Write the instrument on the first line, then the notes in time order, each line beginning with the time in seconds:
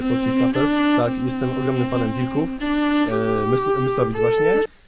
viola
0.00 C4
0.53 D4
1.03 C4
2.60 D4
3.10 G4
4.14 A4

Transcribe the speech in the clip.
e, polskich kapel, tak, jestem ogromnym fanem Wilków. E, Mysl, Myslowic właśnie.